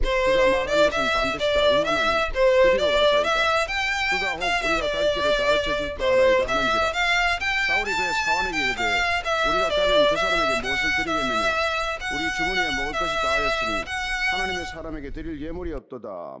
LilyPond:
\new Staff \with { instrumentName = "violin" } { \time 4/4 \tempo 4 = 130 c''4. d''8 e''4 d''4 | e''4 c''4 d''4 e''4 | g''4. f''8 e''8 d''4.~ | d''4 c''4 e''4 f''4 |
g''4 a''4. g''8 f''4 | e''4 d''4 e''4 fis''4 | e''2 fis''2 | e''2 fis''2 | }